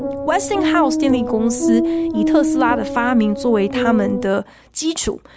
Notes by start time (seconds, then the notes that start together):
0.00 C#4
0.54 D#4
1.08 B3
1.59 E4
2.12 D#4
2.67 C#4
3.73 B3